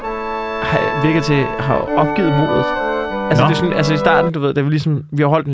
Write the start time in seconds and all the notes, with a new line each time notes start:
0.00 A3 E4 C#5 A5
1.85 D4 A4 F#5
2.14 C#4
2.45 B3 D5
2.74 A3 C5
3.09 G3 B4
3.38 A#4
3.68 C#4 B4 E5
3.99 B3